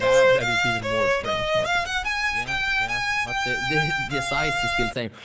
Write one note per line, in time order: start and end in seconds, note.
0.00 0.40 C5
0.40 0.81 F5
0.82 1.23 C#5
1.24 1.65 D#5
1.65 1.85 F5
1.85 2.04 F#5
2.04 2.45 G#5
2.47 2.88 G5
2.88 3.27 G#5
3.27 4.09 G5
4.10 4.92 F5